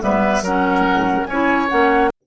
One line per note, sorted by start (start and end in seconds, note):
0.00 0.42 G3
0.00 0.42 B3
0.00 0.43 B4
0.00 0.43 E5
0.42 1.26 F#3
0.42 1.29 C#4
0.42 1.27 A#4
0.42 1.25 F#5
1.25 1.68 C#4
1.25 1.69 E4
1.25 2.10 C#5
1.25 1.67 G#5
1.69 2.10 A#3
1.69 2.10 C#4
1.69 2.10 F#5